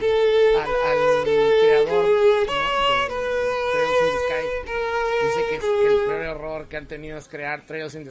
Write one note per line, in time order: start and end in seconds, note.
0.00 0.62 A4
0.65 1.25 B4
1.25 1.86 A4
1.89 2.47 G#4
2.47 3.09 C#5
3.09 4.63 B4
4.66 5.59 A#4
5.61 6.22 G#4